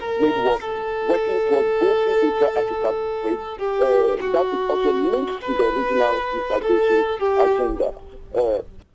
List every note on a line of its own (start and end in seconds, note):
0.00 0.60 A#4
0.60 3.58 A4
3.58 4.18 G4
4.21 5.41 F#4
5.41 6.61 B4
6.62 7.19 A4
7.19 7.79 G4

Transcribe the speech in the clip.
made was working towards broken intra-African trade uh, that is also linked to the regional integration agenda. Uh,